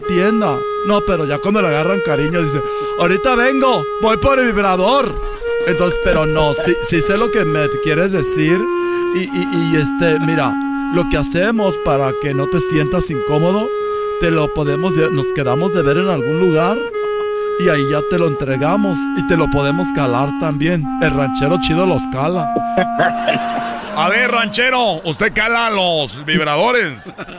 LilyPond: \new Staff \with { instrumentName = "clarinet" } { \time 4/4 \tempo 4 = 78 gis'2 ais'4 gis'4~ | gis'2. ais'4~ | ais'4 gis'4. fis'8 f'4 | cis'2. gis'4 |
fis'4 gis'2 fis'4 | gis'4 ais'4 gis'2 | cis'2. c'4~ | c'4 ais2 gis4 | }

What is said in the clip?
tienda. No, pero ya cuando le agarran cariño, dice, ahorita vengo, voy por el vibrador. Entonces, pero no, sí, sí sé lo que me quieres decir. Y, y, y este, mira, lo que hacemos para que no te sientas incómodo, te lo podemos, nos quedamos de ver en algún lugar y ahí ya te lo entregamos y te lo podemos calar también. El ranchero chido los cala. A ver, ranchero, usted cala los vibradores.